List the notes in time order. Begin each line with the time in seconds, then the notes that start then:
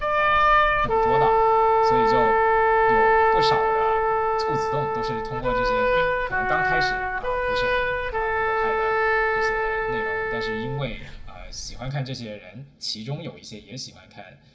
0.00 D5
0.88 A4
5.43 B4
6.30 F#4
7.23 B4
8.12 A4